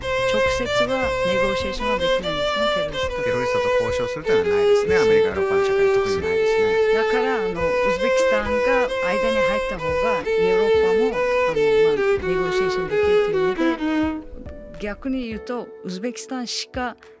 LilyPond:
\new Staff \with { instrumentName = "violin" } { \time 4/4 \tempo 4 = 135 c''4. d''8 c''2 | b'8 c''8 d''4. c''8 b'4~ | b'4. a'8 gis'4 a'4 | g'2 a'2~ |
a'4 b'4 c''4 b'4 | c''2 b'4 a'4~ | a'4 b'4 a'4 g'8 fis'8~ | fis'4 gis'4 fis'8 e'8 dis'4 | }